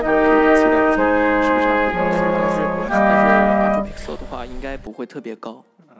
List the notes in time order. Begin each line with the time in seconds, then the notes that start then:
0.00 D#3 D#4 G4 D#5
0.96 G#3 G#4 C5
1.92 F3 G#3 C#5
2.87 G3 A#3 G4 D#5